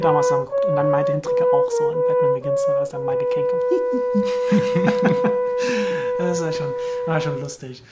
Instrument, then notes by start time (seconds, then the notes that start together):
horn
0.00 B4
0.49 C#5
1.24 B4
1.69 A#4
1.92 B4
2.41 C#5
2.93 B4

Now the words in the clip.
damals zusammen geguckt und dann meinte Hendricke auch so an Batman Begins, als dann Michael Caine kam. das war schon, war schon lustig.